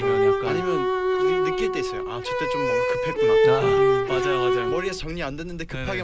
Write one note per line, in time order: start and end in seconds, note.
0.00 0.45 G4
0.45 2.24 F#4
2.24 3.15 B4
3.16 3.61 A4
3.61 4.06 G4
4.07 4.98 F#4